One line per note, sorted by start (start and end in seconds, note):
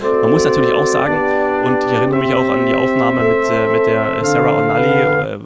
0.00 1.05 A3
0.00 1.04 C4
0.00 1.05 F#4
0.00 2.12 D5
1.04 2.11 B3
1.04 2.10 D4
1.04 3.15 G4
2.11 3.16 C4
2.11 4.73 C4
2.11 4.22 E5
3.17 4.19 A3
3.17 5.25 A4
4.19 5.24 D3
4.19 5.25 F5
4.73 5.25 B3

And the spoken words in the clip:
Man muss natürlich auch sagen, und ich erinnere mich auch an die Aufnahme mit, äh, mit der Sarah O'Nally äh,